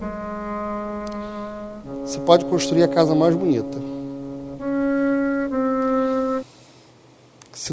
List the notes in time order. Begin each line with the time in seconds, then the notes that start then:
0.00 G#3
1.83 C#3
4.57 C#4
5.50 C4